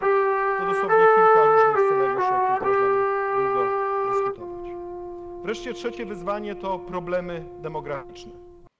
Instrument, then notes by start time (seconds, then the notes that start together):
trombone
0.01 G4
0.88 A4
1.75 G4
2.17 F#4
2.63 G4
4.33 F4